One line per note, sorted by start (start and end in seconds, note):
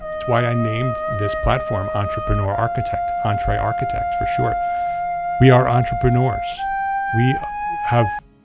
0.00 2.47 D#5
2.48 6.56 F5
6.56 7.38 G5
7.38 8.19 G#5